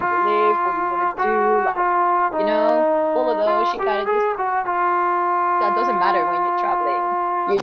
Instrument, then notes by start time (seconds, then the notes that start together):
trombone
0.00 F4
1.18 F#4
1.76 F4
2.32 D#4
3.46 F4
3.79 G4
4.06 G#4
4.37 F#4
4.65 F4